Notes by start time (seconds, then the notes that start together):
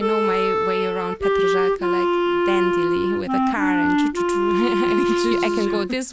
0.00 A4
1.20 G4
1.79 F4
3.24 C4
3.55 D4
4.13 F4